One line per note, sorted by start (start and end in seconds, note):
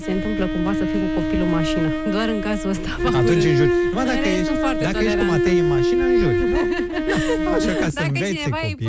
0.00 2.95 D#4
2.98 3.95 F4
3.95 4.93 D#4
4.93 6.90 F4
6.91 7.89 D#4